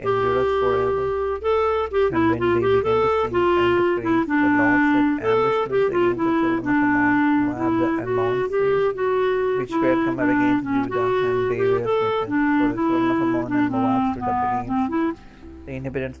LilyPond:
\new Staff \with { instrumentName = "clarinet" } { \time 4/4 \tempo 4 = 127 g'2. a'4 | g'8 e'8 f'8 g'8 a'4 f'4~ | f'8 e'8 d'2 a'4 | g'8 f'8 e'4 d'2 |
e'4 fis'4 g'4 fis'4~ | fis'8 e'4 d'4 cis'8 fis'4~ | fis'8 g'8 a'4 d'4 e'4~ | e'8 d'8 c'4 b4 c'8 e'8 | }